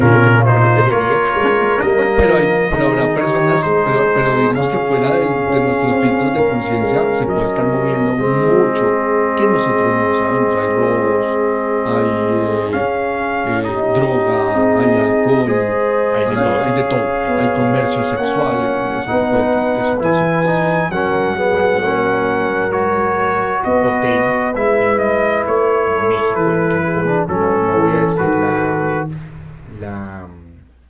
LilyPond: <<
  \new Staff \with { instrumentName = "trumpet" } { \time 4/4 \tempo 4 = 66 ais'8 c''8 cis''4 dis''4. cis''8 | c''4 f''2. | dis''1~ | dis''2 f''4 dis''4~ |
dis''2 f''2 | fis''2 gis''4 fis''4~ | fis''4 cis''4 dis''4 e''8 dis''8 | cis''4 b'4 a'4 b'4 | }
  \new Staff \with { instrumentName = "horn" } { \time 4/4 f'4 ais'2 gis'8 g'8 | gis'2. ais'4~ | ais'4 gis'2.~ | gis'2. g'4 |
gis'4 c''4 cis''2~ | cis''4 b'2 ais'8 gis'8 | ais'2 b'2~ | b'8 a'4 gis'8 a'2 | }
  \new Staff \with { instrumentName = "trombone" } { \time 4/4 cis'8 dis'8 f'4 ais4 dis'4~ | dis'4 cis'2.~ | cis'4 c'2.~ | c'2 cis'4 dis'4~ |
dis'4 gis'2. | cis'4 dis'4 e'8 dis'8 cis'8 b8 | cis'4 fis'2 e'4~ | e'4.~ e'16 d'16 cis'4 fis'4 | }
  \new Staff \with { instrumentName = "tuba" } { \time 4/4 ais,4 ais8 gis8 g8 f8 dis4 | gis4 cis4 cis'8 c'8 ais8 gis8 | fis4 gis2.~ | gis2 cis'2 |
c'4 gis4 cis'4 b4 | ais4 b4 e4 fis4~ | fis2 b4 gis4 | a4 e4 fis8 e8 dis4 | }
>>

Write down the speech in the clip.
No, yo que trabajo en hotelería. Pero hay, pero habrá personas, pero, pero digamos que fuera del- de, nuestros filtros de conciencia se puede estar moviendo mucho que nosotros no sabemos. Hay robos, hay eh, eh, droga, hay alcohol, Hay de todo. hay de todo. Hay Hay, de todo. comercio sexual, eh, ese tipo de, situaciones. Me acuerdo en un, en un hotel en, en México, en Cancún. No, no voy a decir la. La.